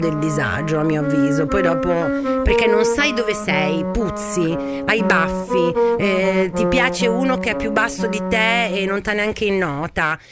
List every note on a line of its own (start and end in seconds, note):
0.00 0.98 G#3
0.98 1.47 C#4
1.47 1.97 C4
1.99 2.22 C#4
2.22 2.47 C4
2.47 2.97 A#3
2.97 3.47 G#3
3.47 3.97 F#3
3.97 4.47 G#3
4.47 4.97 C#3
4.97 5.47 F#3
5.47 5.72 B3
5.74 5.98 A#3
5.98 6.21 G#3
6.21 6.46 F#3
6.52 6.98 F3
6.98 7.48 F#3
7.48 7.97 C#3
7.97 8.97 F#3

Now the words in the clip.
del disagio, a mio avviso. Poi dopo, perché non sai dove sei, puzzi, hai baffi, eh, ti piace uno che è più basso di te e non sta neanche in nota,